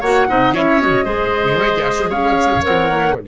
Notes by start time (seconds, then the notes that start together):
0.00 A#3 F#4 C#5 F#5
0.28 C4 D#4 D#5
0.53 C#4 E4 C#5 E5
0.80 F#4 D#5
1.04 G#3 G#4 C5
2.09 C#4 C#5 F5
2.62 C4 A#4 F#5
2.90 A#3